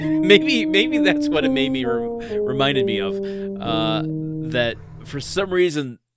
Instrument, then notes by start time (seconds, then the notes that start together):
tuba
0.00 D#4
0.90 D4
1.40 C4
1.83 A#3
2.28 G#3
2.72 G3
3.64 D#3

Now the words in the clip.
maybe maybe that's what it made me rem- reminded me of uh that for some reason